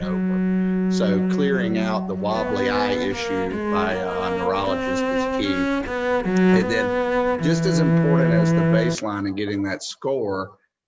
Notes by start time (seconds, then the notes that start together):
0.00 F#3
2.34 B3
3.11 A#3
3.52 G#3
3.92 A#3
4.66 C4
5.44 C#4
5.86 B3
6.24 F#3
6.61 B3
7.39 E3